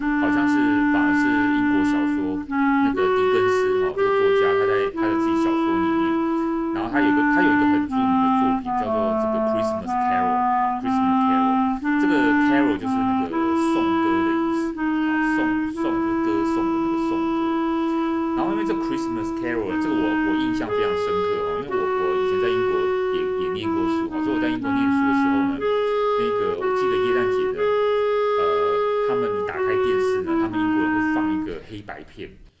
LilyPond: \new Staff \with { instrumentName = "clarinet" } { \time 4/4 \tempo 4 = 61 d'2~ d'8 cis'8 fis'4 | g'4 e'2 d'4 | c'8. b16 a4 b4 c'4 | d'4 c'8 e'4. dis'4 |
e'1 | dis'4 gis'4 fis'2 | e'8 dis'8 cis'4 gis'4 fis'4 | gis'2 fis'8. e'16 dis'4 | }